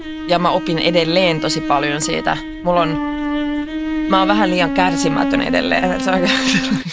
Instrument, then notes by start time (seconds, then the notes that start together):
viola
0.00 D#4
2.76 D4
3.67 D#4
4.57 C#4
5.45 C4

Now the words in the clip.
Ja mä opin edelleen tosi paljon siitä. Mulla on, mä oon vähän liian kärsimätön edelleen. Se on